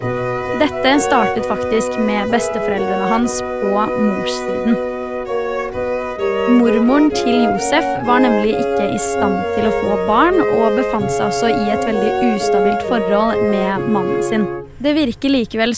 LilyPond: <<
  \new Staff \with { instrumentName = "flute" } { \time 4/4 \tempo 4 = 131 dis''4. e''8 fis''4 dis''4~ | dis''4 e''4 fis''4 dis''4~ | dis''2.~ dis''8 cis''8~ | cis''8 dis''2. f''8~ |
f''8 fis''4 gis''4 f''4.~ | f''4. dis''2~ dis''8 | f''2 fis''4 f''4 | dis''2 cis''2 | }
  \new Staff \with { instrumentName = "violin" } { \time 4/4 b'2 cis''4 b'4~ | b'2 cis''4 b'4~ | b'2.~ b'8 cis''8~ | cis''8 b'4 cis''4 b'8 ais'8 gis'8~ |
gis'8 ais'4 c''4 gis'4 cis''8~ | cis''2~ cis''8 c''4. | cis''1~ | cis''4 c''4 gis'2 | }
  \new Staff \with { instrumentName = "horn" } { \time 4/4 fis'1~ | fis'4 gis'4 fis'2~ | fis'1~ | fis'4. ais'4 gis'8 fis'8 f'8 |
dis'8 cis'4 dis'4 cis'4 gis'8~ | gis'8 ais'2 gis'4.~ | gis'2 fis'4 gis'4 | ais'4 gis'8 fis'8 f'2 | }
  \new Staff \with { instrumentName = "tuba" } { \time 4/4 b,4 b4 ais4 b4~ | b4 ais8 gis8 ais4 b4~ | b2.~ b8 ais8~ | ais8 b4 g4 gis4 cis'8 |
b8 ais4 gis4 cis'4. | c'8 ais8 gis8 fis4 gis4. | cis4 cis'8 c'8 ais4 gis4 | fis4 gis4 cis2 | }
>>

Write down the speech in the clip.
Dette startet faktisk med besteforeldrene hans på morssiden. Mormoren til Josef var nemlig ikke i stand til å få barn, og befant seg også i et veldig ustabilt forhold med mannen sin. Det virker likevel